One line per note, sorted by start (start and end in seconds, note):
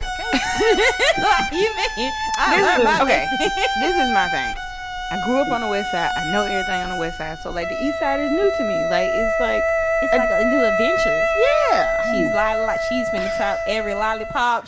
0.01 1.12 F#5
1.12 1.50 G5
1.52 3.03 A5
3.03 4.55 G5
4.56 7.59 F#5
7.61 14.42 E5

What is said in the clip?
Okay. like, you mean I This learned is, my okay, this is my thing. I grew up on the West Side. I know everything on the West Side, so like the East Side is new to me. Like it's like, It's like a new adventure. yeah, She's la la. She's finna top every lollipop.